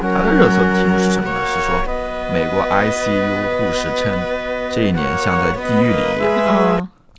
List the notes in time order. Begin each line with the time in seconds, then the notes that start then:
0.00 F#3 C#4 A#4 F#5
1.22 A#3 F#4 C#5
1.84 B3 B4 D#5
4.93 A#3 C#5 F#5
5.54 B3 B4 D#5
5.86 A#3
6.15 G#3 G#4 E5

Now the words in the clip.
它的热搜的题目是什么呢？是说 美国 ICU 护士称 这一年像在地狱里一样，哦，